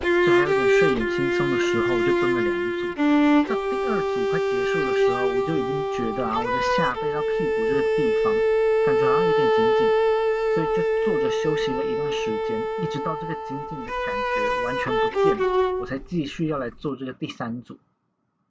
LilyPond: \new Staff \with { instrumentName = "violin" } { \time 4/4 \tempo 4 = 121 f'4 g'4 f'2~ | f'2 d'4 g'4~ | g'1~ | g'8. a'16 b'4 a'2~ |
a'1~ | a'1~ | a'1 | b'2 a'8 g'8 fis'4 | }